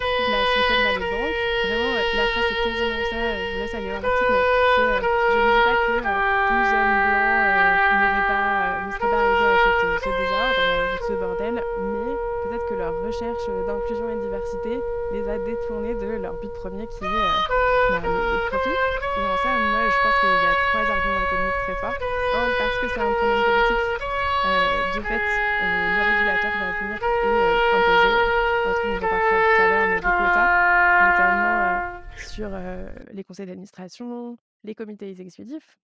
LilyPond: \new Staff \with { instrumentName = "oboe" } { \time 4/4 \tempo 4 = 60 b'4 ais'2. | b'4 ais'4 g'2~ | g'4 ais'4 c''4 ais'4~ | ais'1~ |
ais'4 dis''8 b'8 ais'8 c''8 cis''4~ | cis''2 b'4 ais'4 | cis''4 gis'2 ais'4~ | ais'4 a'4 f'2 | }